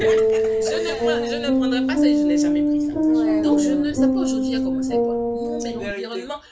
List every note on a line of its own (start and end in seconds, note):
0.00 0.98 A3
0.98 1.46 A#3
1.46 1.94 C4
1.94 2.92 D4
2.95 3.42 D#4
3.42 3.91 D4
3.96 4.90 C4
4.90 5.88 A#3